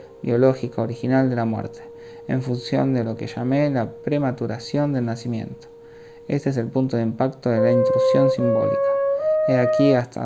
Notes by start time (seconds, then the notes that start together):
0.00 A#4
7.54 C5
8.37 C#5
9.18 D#5